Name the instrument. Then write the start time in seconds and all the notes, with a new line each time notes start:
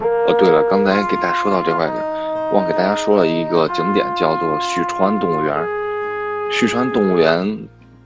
trombone
0.00 A#3
0.90 F4
1.83 D#4
3.68 F4
5.54 G#4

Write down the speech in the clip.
哦，对了，刚才给大家说到这块，忘给大家说了一个景点，叫做旭川动物园。旭川动物园，